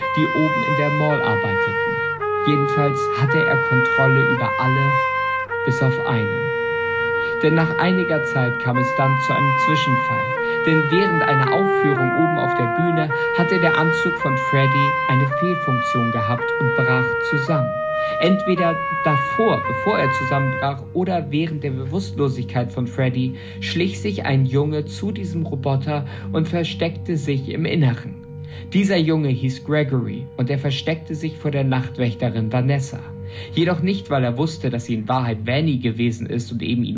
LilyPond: \new Staff \with { instrumentName = "trumpet" } { \time 4/4 \tempo 4 = 55 c''4 ais'4 gis'4 ais'4 | c''4 ais'2. | c''4. ais'8 a'8 g'8 f'4 | ais'4 c''4 d''4 ais'4 |
dis''4 cis''4 c''4 ais'4~ | ais'1~ | ais'1~ | ais'1 | }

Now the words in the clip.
die oben in der Mall arbeiteten. Jedenfalls hatte er Kontrolle über alle, bis auf einen. Denn nach einiger Zeit kam es dann zu einem Zwischenfall. Denn während einer Aufführung oben auf der Bühne hatte der Anzug von Freddy eine Fehlfunktion gehabt und brach zusammen. Entweder davor, bevor er zusammenbrach, oder während der Bewusstlosigkeit von Freddy schlich sich ein Junge zu diesem Roboter und versteckte sich im Inneren. Dieser Junge hieß Gregory und er versteckte sich vor der Nachtwächterin Vanessa. Jedoch nicht, weil er wusste, dass sie in Wahrheit Vanny gewesen ist und eben ihn